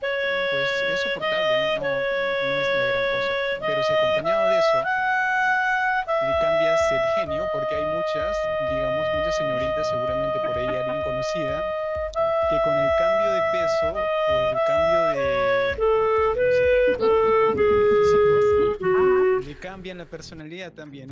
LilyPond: \new Staff \with { instrumentName = "clarinet" } { \time 4/4 \tempo 4 = 99 cis''2 dis''4 cis''4~ | cis''2 dis''4 e''4 | fis''2 e''2 | dis''1~ |
dis''1 | e''2. dis''4 | e''4 cis''4 a'4 b'4 | a'4 gis'2 fis'4 | }